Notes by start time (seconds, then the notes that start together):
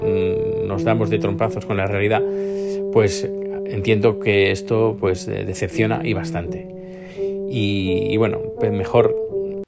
0.00 A3
0.72 E3
1.41 F#3
2.12 G3
5.03 F#3
5.71 E3
6.45 F#3
7.15 G3
7.84 A3
8.56 A#3
8.93 A3
9.30 G3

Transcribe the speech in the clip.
mm, nos damos de trompazos con la realidad, pues entiendo que esto pues decepciona y bastante. Y, bueno, pues mejor